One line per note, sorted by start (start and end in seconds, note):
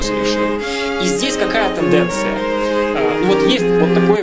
0.00 0.60 G#3
0.00 0.58 D#4
0.00 2.08 G#4
0.00 0.58 C5
0.58 1.18 C#4
0.58 1.18 F5
1.18 1.77 C4
1.18 1.77 D#4
1.18 1.79 D#5
1.77 2.10 F3
1.77 2.07 F4
1.77 2.35 C#5
2.08 2.38 G3
2.08 3.27 D#4
2.08 2.67 A#4
2.35 2.96 G#3
2.35 2.94 C5
2.68 3.26 G#4
2.94 3.55 D#3
2.94 3.54 A#4
3.26 3.57 C#4
3.26 3.55 G4
3.56 4.16 F3
3.56 4.16 C4
3.56 4.15 G#4
3.56 3.86 G#4
3.86 4.16 G4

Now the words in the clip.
совершил. И здесь какая тенденция? Э, ну вот есть вот такой